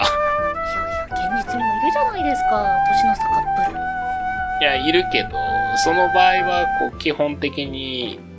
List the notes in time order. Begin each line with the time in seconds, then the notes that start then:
0.00 D5
0.54 E5
1.09 F#5
1.30 G5
1.46 F#5
1.58 A5
2.13 F#5
2.62 G5
3.17 A5
3.44 G5
3.72 F#5
5.30 G5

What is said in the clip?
いやいや現実にもいるじゃないですか年の差カップルいや、いるけど、その場合はこう基本的に